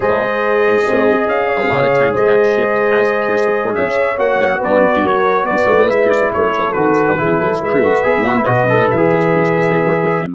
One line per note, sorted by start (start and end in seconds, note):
0.00 0.85 G#3
0.00 4.16 G#4
0.00 0.84 C5
0.00 1.28 D#5
0.84 1.27 C4
0.84 1.48 D#5
1.27 1.70 C#4
1.27 2.14 F5
1.49 1.59 C#5
1.60 1.70 C5
1.71 2.14 C#3
1.71 2.12 C#5
2.12 3.76 G#3
2.12 3.73 C5
2.12 3.74 D#5
3.74 4.18 C#4
3.74 4.57 C#5
3.74 4.17 E5
4.17 4.60 A#3
4.17 5.87 F#4
4.17 4.62 F#5
4.57 5.03 B3
4.57 5.00 B4
4.63 5.06 D5
5.02 5.43 F#3
5.02 5.45 A#4
5.02 5.45 C#5
5.43 5.64 B3
5.43 6.33 B4
5.43 5.88 D5
5.67 5.88 A3
5.87 6.31 G#3
5.87 6.73 E4
5.87 6.09 E5
6.09 6.31 D5
6.33 6.75 A3
6.33 7.18 A4
6.33 6.72 C#5
6.72 7.18 D#3
6.72 7.17 F#4
6.72 7.58 B4
7.17 7.40 E3
7.17 7.82 E4
7.17 7.39 G#4
7.39 7.61 F#3
7.39 7.60 A4
7.60 7.81 G#3
7.60 10.26 B4
7.60 8.45 E5
7.81 8.02 A3
7.81 8.03 F#4
8.03 8.47 B3
8.03 8.25 G#4
8.26 8.36 F#4
8.36 8.45 E4
8.45 8.89 B2
8.45 8.67 F#4
8.45 8.88 D#5
8.69 8.96 A4
8.90 10.26 E3
8.90 10.26 E5
8.96 10.25 G#4